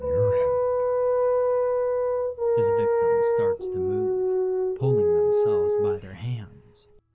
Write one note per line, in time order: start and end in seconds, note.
0.00 2.37 B4
2.37 3.57 A#4
3.59 4.79 F#4
4.79 5.99 G#4